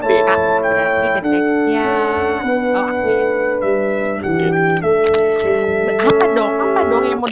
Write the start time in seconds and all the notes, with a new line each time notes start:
0.00 A3 E4 C#5 A5
0.62 G5
1.21 D4 A4 F#5
1.82 C#4
2.42 B3 B4
3.02 A3
3.60 G3 E5
4.21 E3 G4 F#5
4.52 G5
4.81 A3 A4 E5
5.43 G3
6.01 A3 C#4
6.60 G4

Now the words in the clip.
Pin. Kak. Berarti the nextnya oh aku ya. Pin. Be- Apa dong? Apa dong yang mau